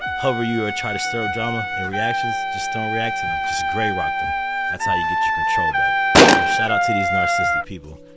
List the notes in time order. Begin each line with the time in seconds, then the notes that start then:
0.00 F#5
1.92 G5
4.78 A5
5.73 G5
6.68 F5